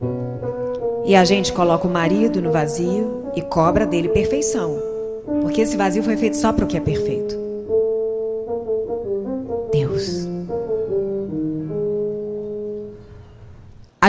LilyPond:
\new Staff \with { instrumentName = "tuba" } { \time 4/4 \tempo 4 = 149 b,4 b4 ais4 b4 | cis'4 d'4 ais4 b4 | cis'4 d'4 a2~ | a4 d'2.~ |
d'4 gis2 a4~ | a4 ais8 a8 ais8 g8 c'8 ais8 | a8 g8 f4 ais8 a8 g4 | dis4 gis2. | }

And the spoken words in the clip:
E a gente coloca o marido no vazio e cobra dele perfeição. Porque esse vazio foi feito só para o que é perfeito. Deus. A